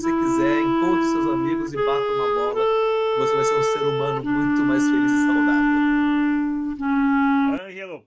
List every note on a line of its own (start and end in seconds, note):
0.00 1.69 E4
1.73 2.53 G#4
2.53 4.22 A4
4.23 6.76 D4
6.76 7.57 C#4